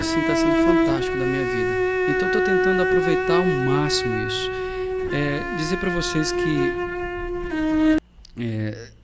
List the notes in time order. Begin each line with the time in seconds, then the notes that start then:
0.00 E4
0.95 F#4
5.09 F4
7.50 D#4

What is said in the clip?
assim, está sendo fantástico da minha vida. Então estou tentando aproveitar ao máximo isso. É, dizer para vocês que é,